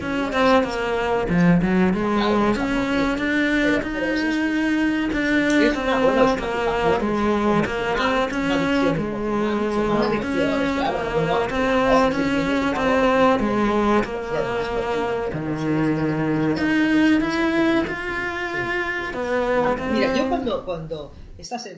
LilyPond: \new Staff \with { instrumentName = "cello" } { \time 4/4 \tempo 4 = 94 cis'8 c'8 ais4 f8 fis8 gis4 | cis'4 d'4 dis'2 | d'4 c'4 ais4 gis4 | ais8 c'8 cis'4 gis2 |
cis'4 ais4 c'4 cis'4 | c'4 gis4 ais2 | dis2 dis'4 e'4 | f'2 b4 c'4 | }